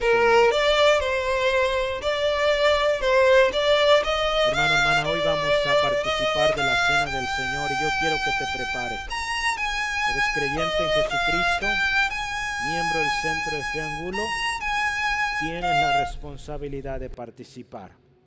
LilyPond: \new Staff \with { instrumentName = "violin" } { \time 4/4 \tempo 4 = 119 ais'4 d''4 c''2 | d''2 c''4 d''4 | dis''4 f''4 d''2 | dis''4 f''4 g''2~ |
g''2 ais''4 gis''4~ | gis''4 dis''4 f''4 g''4 | gis''1 | ais''4 gis''2 f''4 | }